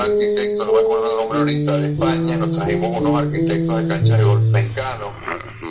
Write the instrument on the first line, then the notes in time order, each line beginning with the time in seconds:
tuba
0.00 G#3
0.65 A3
1.30 D3
1.97 E3
2.64 F3
2.98 D3
3.34 E3
3.99 A2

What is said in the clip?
arquitecto, no me acuerdo el nombre ahorita, de España, nos trajimos unos arquitectos de canchas de golf mexicanos. O